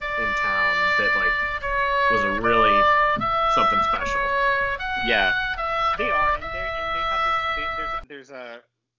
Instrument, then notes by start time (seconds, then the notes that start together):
oboe
0.00 D5
1.61 C#5
2.42 D5
3.19 E5
3.99 C#5
4.78 F#5
5.57 E5
5.97 D5
6.40 E5